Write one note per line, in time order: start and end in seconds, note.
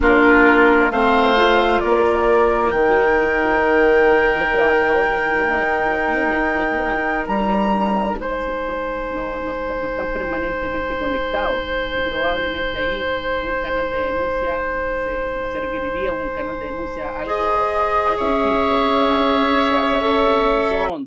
0.00 0.90 A#3
0.00 0.91 D4
0.00 0.92 F4
0.00 0.91 A#4
0.90 1.81 A3
0.90 1.36 C4
0.90 1.82 C5
0.90 1.80 F5
1.36 2.72 F4
1.80 2.73 A#3
1.80 8.18 A#4
1.80 2.70 D5
2.70 5.45 D#3
2.70 17.26 D#4
2.70 7.25 G5
5.48 7.27 D#4
7.27 8.16 G3
7.27 8.17 A#5
8.16 18.16 G#3
8.16 18.16 C5
8.16 17.26 G#5
17.26 19.98 G#4
17.26 18.16 D#5
18.16 20.90 C#4
18.16 20.89 C#5
18.16 20.90 E5
20.00 20.90 A4